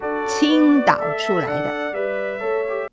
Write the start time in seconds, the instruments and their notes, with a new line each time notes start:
0.00 tuba D4, trombone F#4, horn A4, trumpet D5
0.25 tuba C#4
0.48 tuba B3, horn B4
0.74 horn D5
0.96 tuba A3, trombone A4, trumpet E5
1.17 horn E5
1.45 tuba D4, horn D5, trumpet F#5
1.92 tuba G3, trombone B4, trumpet E5
2.39 tuba A3, trombone A4, horn C#5
2.68 trombone G4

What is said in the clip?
倾倒出来的。